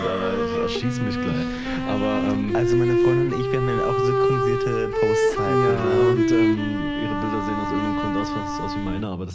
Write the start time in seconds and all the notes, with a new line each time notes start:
0.01 A#3
0.81 B3
1.63 C4
2.49 F4
3.30 G4
4.92 A4
5.34 G4
5.78 F#4
6.16 E4
6.56 D4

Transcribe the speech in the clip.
Alter, ich erschieß mich gleich. Aber ähm, Also meine Freundin und ich, wir haben ja auch synchronisierte Postzeiten. ja, ne? und ähm, ihre Bilder sehen aus irgendeinem Grund aus, fast aus wie meine, aber das